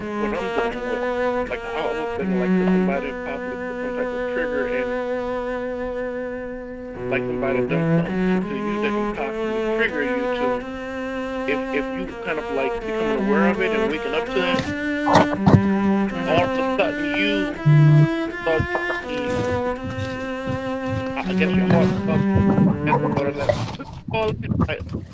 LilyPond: \new Staff \with { instrumentName = "cello" } { \time 4/4 \tempo 4 = 82 gis8 ais8 b4 ais4 fis4 | b1~ | b4. b,4 e8 fis8 gis8~ | gis8 a4 b4 c'4.~ |
c'8 ais4 a8 g8 a8 ais8 c'8 | d'4 g4 c'4 d'4 | e'4 f'4 b4 c'4~ | c'4 fis4 g4 d4 | }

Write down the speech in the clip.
what I'm dealing with. Like I, I was thinking, like could somebody have possibly put some type of trigger in, like somebody done something to, to you that can possibly trigger you to, if if you kind of like becoming aware of it and waking up to it, Mhm. all of a sudden you start to be, I guess your heart beat, or like, all